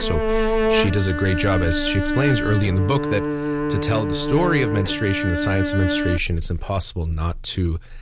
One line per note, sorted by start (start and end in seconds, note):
0.00 0.87 A3
0.87 2.63 D4
2.65 4.85 D3
4.87 6.18 D4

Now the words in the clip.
So she does a great job, as she explains early in the book, that to tell the story of menstruation, the science of menstruation, it's impossible not to